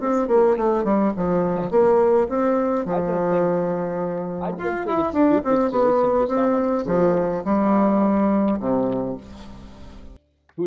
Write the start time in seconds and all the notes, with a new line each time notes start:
0.00 C4
0.28 A#3
0.56 A3
0.84 G3
1.16 F3
1.70 A#3
2.29 C4
2.85 F3
4.58 F4
4.86 E4
5.13 D4
5.44 C4
5.71 B3
6.27 C4
6.86 F3
7.44 G3
8.59 C3